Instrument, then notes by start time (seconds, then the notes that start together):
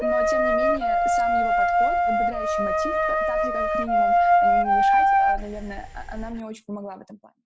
flute
0.00 D#5
0.79 F5
2.31 D#5
3.86 F5
4.63 G5